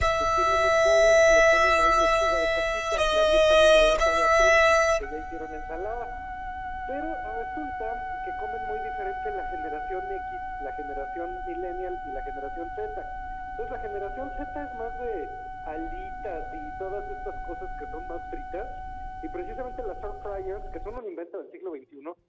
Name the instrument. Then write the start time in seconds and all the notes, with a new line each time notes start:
violin
0.01 E5
2.97 D#5
3.99 E5
5.02 F#5